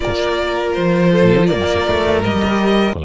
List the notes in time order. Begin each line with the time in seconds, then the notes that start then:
0.00 A#3 F4 A#4 D5
0.73 F3 C5
1.11 A4
1.46 A#3 A#4 D5
1.86 A3
2.24 G3 G4 D#5